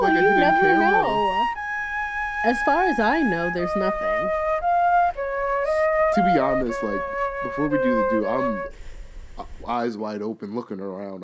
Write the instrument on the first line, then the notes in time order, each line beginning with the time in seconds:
flute
0.00 G5
1.02 A#5
1.55 G#5
3.58 D#5
4.60 F5
5.15 C#5
5.65 D#5
6.13 F5
6.37 D#5
6.68 C#5
7.70 C5
8.21 C#5